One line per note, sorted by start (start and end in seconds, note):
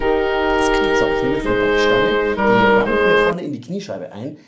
0.00 1.43 D#3
0.00 3.33 D#4
0.00 1.43 G4
0.00 1.43 A#4
1.43 2.36 G#3
1.43 2.39 G#4
1.43 2.36 C5
2.36 2.84 G3
2.36 2.84 A#4
2.36 2.87 A#4
2.85 3.33 G#3
2.85 3.33 G#4
2.85 3.33 C5